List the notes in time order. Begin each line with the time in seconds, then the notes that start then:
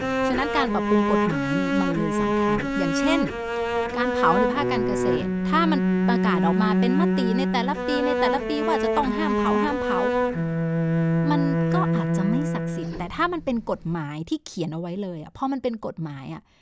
0.00 C4
0.36 A#3
0.67 G#3
1.30 C#4
1.94 G#3
2.61 C#4
3.29 A#3
3.90 B3
4.54 B2
5.19 F#3
7.74 B3
8.39 A3
9.05 G#3
9.68 B3
10.34 E3